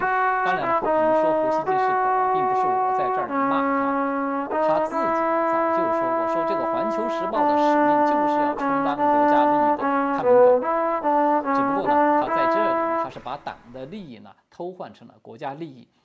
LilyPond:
\new Staff \with { instrumentName = "trombone" } { \time 4/4 \tempo 4 = 147 fis'4. e'8 dis'2 | fis'1 | cis'2. dis'4 | e'1~ |
e'2 d'2~ | d'4 cis'4 d'2 | cis'4 b4 e'4 d'4 | cis'4 d'4 e'2 | }